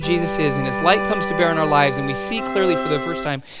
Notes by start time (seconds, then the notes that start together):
0.00 G3 G4 B4 D5
2.34 C4 C5 E5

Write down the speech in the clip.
Jesus is and his light comes to bear in our lives and we see clearly for the first time,